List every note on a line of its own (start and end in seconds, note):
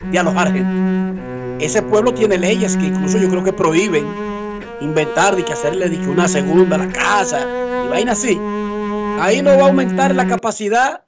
0.02 1.17 F#3
1.18 2.31 B2
2.31 3.46 F#3
3.46 4.61 G#3
4.63 5.75 A#3
5.75 6.91 F#3
6.91 8.07 B3
8.09 9.23 G#3
9.23 10.38 F#3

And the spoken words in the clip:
de alojar gente. Ese pueblo tiene leyes que incluso yo creo que prohíben inventar y que hacerle de que una segunda la casa y vaina así. Ahí no va a aumentar la capacidad